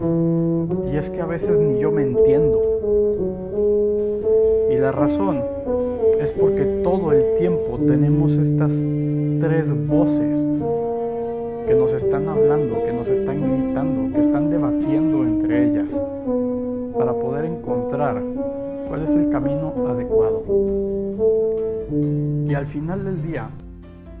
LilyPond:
\new Staff \with { instrumentName = "tuba" } { \time 4/4 \tempo 4 = 85 e4 fis4 gis4 a4 | gis8 fis8 gis4 a4 d'8 cis'8 | b8 a8 g4 a4 d4~ | d2 d'4 ais4~ |
ais8 a8 g8 a8 ais8 g8 c'4 | d'4 dis'4 d'8 cis'8 b4 | ais4 b4 cis'4 d'8 cis'8 | b8 a8 g4 a4 d4 | }